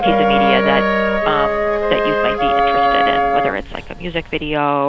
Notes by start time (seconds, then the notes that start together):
0.00 G3 A#4 C#5 F5
0.60 D#5
1.21 G#3 G#4
1.81 C5
2.36 C#3 C#5 F5